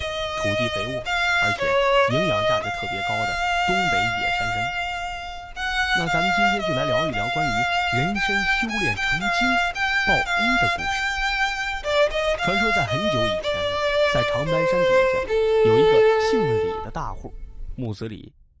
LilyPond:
\new Staff \with { instrumentName = "violin" } { \time 4/4 \tempo 4 = 114 dis''2 f''4 cis''4 | dis''4 f''2.~ | f''2~ f''8 fis''4 f''8~ | f''8 dis''4 f''2 g''8~ |
g''8 gis''8 g''8 f''4 g''4 f''8~ | f''8 g''2 d''8 dis''8 f''8~ | f''8 dis''4 d''2 c''8~ | c''4 a'2. | }